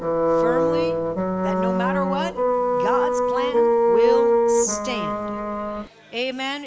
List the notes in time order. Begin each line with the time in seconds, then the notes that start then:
0.00 E3
1.14 F#3
2.34 B3
3.51 A#3
4.66 G#3